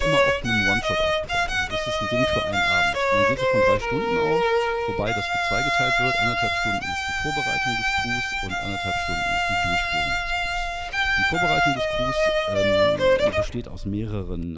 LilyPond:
\new Staff \with { instrumentName = "violin" } { \time 4/4 \tempo 4 = 143 cis''4 fis''4 dis''4 f''8 fis''8 | dis''2 f''4 cis''4 | c''4 ais'2. | f''1~ |
f''16 g''2.~ g''8.~ | g''16 f''2.~ f''8.~ | f''2 g''4 f''4 | dis''2 d''4 c''8 d''16 dis''16 | }